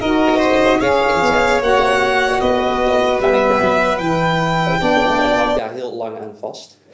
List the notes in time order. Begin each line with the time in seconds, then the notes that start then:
0.00 D#4 F#4 A#4 D#5
0.37 C5
0.80 C#4 G#4 C#5 F5
1.21 B3
1.60 A#3 F#4 F#5
2.40 B3 B4 D#5
3.19 G3 B3 E5
3.60 F#3
3.98 E3 G5
4.04 E4
4.78 B3 D4 D5